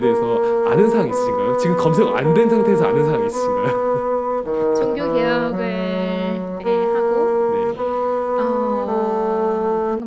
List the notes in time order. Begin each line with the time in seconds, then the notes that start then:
0.00 A#3
1.08 B3
2.22 A#3
3.31 B3
4.44 D#3
4.97 E3
5.51 F#3
6.63 A#3
7.76 B3
8.86 A3